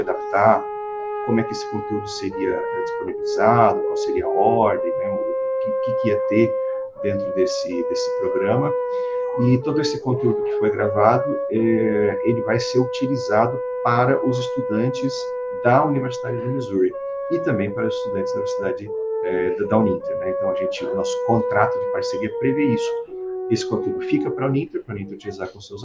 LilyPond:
\new Staff \with { instrumentName = "horn" } { \time 4/4 \tempo 4 = 78 gis'2. ais'4 | gis'4. g'8 c''2~ | c''4 cis''4 b'2~ | b'8 a'8 gis'4 cis''4 b'4~ |
b'1~ | b'2 cis''4 b'4~ | b'8 a'4 b'8 cis''4 b'4~ | b'4 ais'4 fis'2 | }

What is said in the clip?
adaptar como é que esse conteúdo seria eh, disponibilizado, qual seria a ordem, né? o que, que ia ter dentro desse, desse programa. E todo esse conteúdo que foi gravado, é, ele vai ser utilizado para os estudantes da Universidade de Missouri e também para os estudantes da Universidade é, da Uninter. Né? Então, a gente, o nosso contrato de parceria prevê isso. Esse conteúdo fica para a Uninter, para a Uninter utilizar com seus